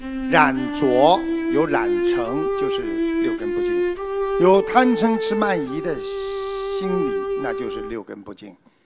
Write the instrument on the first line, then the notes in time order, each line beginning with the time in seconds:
viola
0.00 C4
0.56 D4
1.13 E4
1.68 F4
2.25 G4
2.82 E4
3.39 F4
3.96 G4
4.53 A4
5.66 G4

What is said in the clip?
染浊有染成，就是六根不净；有贪嗔痴慢疑的。”心理那就是六根不净，